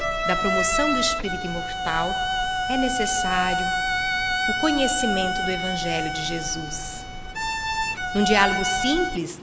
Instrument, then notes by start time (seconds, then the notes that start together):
violin
0.00 E5
1.23 F#5
7.34 A5
7.96 F#5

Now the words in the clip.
da promoção do espírito imortal, é necessário o conhecimento do Evangelho de Jesus. Num diálogo simples,